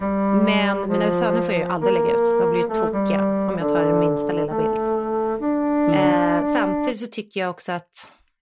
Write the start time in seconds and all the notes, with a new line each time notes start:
0.00 G3
0.88 F3
1.80 A#3
2.68 A3
2.92 G3
3.58 D3
4.49 A3
5.39 D4